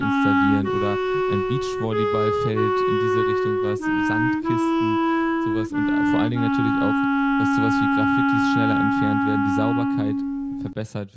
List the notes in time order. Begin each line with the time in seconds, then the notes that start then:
0.00 C#4
0.61 F#4
1.89 G#4
2.52 F#4
3.78 D#4
4.41 E4
5.69 D4
6.31 C#4